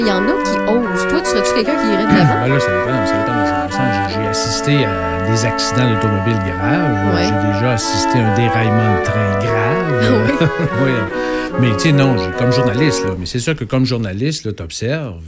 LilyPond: <<
  \new Staff \with { instrumentName = "flute" } { \time 4/4 \tempo 4 = 146 b'2 cis''4 d''4 | e''4 fis''4 d''4 e''4 | fis''4 g''4 e''2~ | e''1 |
fis''2~ fis''8 g''8 a''4 | g''4 fis''4 e''2 | dis''4 cis''2 b'4 | cis''4 ais'4 dis''4 cis''4 | }
  \new Staff \with { instrumentName = "trumpet" } { \time 4/4 fis'4 b'4 ais'4 b'4 | a'2 b'4 a'4~ | a'4 b'4 a'2~ | a'1~ |
a'1 | b'8 cis''8 d''2 cis''4 | b'2 ais'4 fis'4 | gis'4 fis'2. | }
  \new Staff \with { instrumentName = "cello" } { \time 4/4 d'2 fis'2 | e'4 d'8 e'8 fis'4 e'4 | d'8 cis'8 d'4 cis'2~ | cis'1 |
d'2. e'4 | d'8 e'8 fis'4 b4 fis'4~ | fis'4 gis'4 fis'8 e'8 dis'4 | cis'2 b4 cis'4 | }
  \new Staff \with { instrumentName = "bassoon" } { \time 4/4 b4 g4 fis4 b4 | cis'4 d'8 cis'8 b4 cis'4 | d'4 g4 a2~ | a1 |
d'4 d4 d'4 cis'4 | b4. a8 gis4 ais4 | b4 e4 fis4 b,4 | f4 fis4 b4 ais4 | }
>>